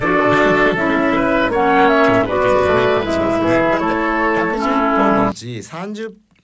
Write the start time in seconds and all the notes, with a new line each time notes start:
0.00 D4 F#4 A4 D5
0.76 C#4 E4 E5
1.15 B4
1.48 A#3 C#5 F#5
1.55 C#4
1.88 E5
2.25 B3 F#4 B4 D5
2.66 A3
3.02 G#3 E4 E5
3.40 E3 G#4
3.78 A3 A4 C#5
4.55 C#4 E4 A4
4.95 G3